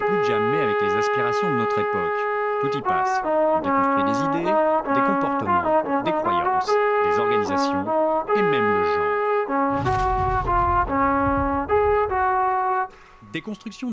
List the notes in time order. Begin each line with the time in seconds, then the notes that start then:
0.00 G#4
2.84 F#4
3.23 D#4
3.62 C#4
4.43 D#4
4.84 C#4
5.46 F4
5.64 D#4
5.85 C#4
6.04 D#4
6.24 F4
6.44 F#4
6.67 G#4
7.46 C#4
7.85 D#4
8.28 G#4
9.47 C#4
9.84 F#4
10.46 F4
10.88 C#4
11.68 G#4
12.09 F#4